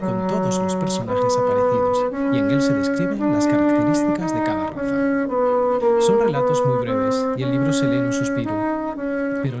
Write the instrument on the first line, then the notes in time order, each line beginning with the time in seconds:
bassoon
0.00 F#3
1.06 B3
2.11 C#4
3.18 D4
4.19 D#4
4.75 C#4
5.28 B3
5.80 A#3
6.32 B3
6.85 C4
7.39 C#4
8.44 D#4
8.96 C#4